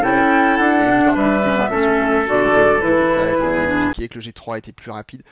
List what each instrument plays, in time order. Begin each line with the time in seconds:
0.00 bassoon C#4, clarinet E4, oboe A4, flute G5
0.57 bassoon D4, flute F#5
0.85 clarinet D4
1.14 bassoon G3, oboe B4, flute E5
1.43 clarinet C#4
1.55 clarinet B3
1.69 bassoon A3, clarinet C#4, oboe A4
2.25 bassoon D3, clarinet F#4, flute D5
2.80 bassoon E3, clarinet E4, flute B4
3.39 bassoon E2, oboe G#4
3.65 clarinet D4